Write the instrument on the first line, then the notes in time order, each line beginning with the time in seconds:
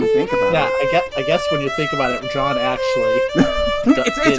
violin
0.00 A4
0.27 B4
0.54 C5
1.11 D5
1.66 E5
2.22 D5
2.76 C5
3.29 D5
3.89 E5